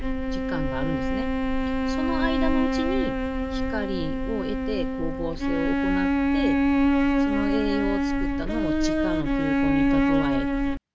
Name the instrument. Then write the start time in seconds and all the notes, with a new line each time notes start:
viola
0.00 C4
5.38 C#4
8.48 D#4
9.24 C#4